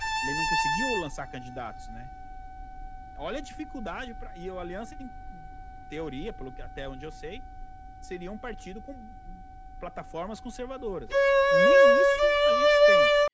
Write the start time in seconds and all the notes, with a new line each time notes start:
0.00 A5
1.09 F#5
11.11 C#5
12.17 D5